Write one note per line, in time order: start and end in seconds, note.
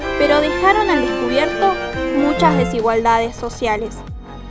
0.00 0.43 E4
0.00 0.44 G4
0.00 0.87 C5
0.00 0.42 G5
0.42 0.65 F4
0.42 1.93 F4
0.42 1.27 A5
0.67 0.86 E4
0.86 1.05 D4
0.86 1.94 D5
1.05 1.26 C4
1.30 1.51 A#3
1.30 2.15 G5
1.52 1.72 A3
1.72 1.93 A#3
1.93 2.36 C4
1.93 2.35 E4
1.93 2.80 C5
2.18 2.82 F5
2.35 2.78 F3
2.35 2.78 A4